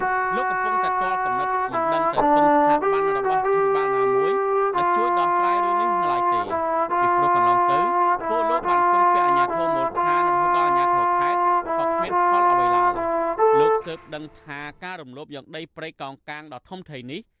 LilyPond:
\new Staff \with { instrumentName = "trombone" } { \time 4/4 \tempo 4 = 139 fis'1 | e'4 d'4. g'4 fis'8 | g'2. f'4~ | f'2. e'4 |
f'2. e'4 | f'2 e'4 f'4~ | f'2. e'4 | f'2 e'4 a'4 | }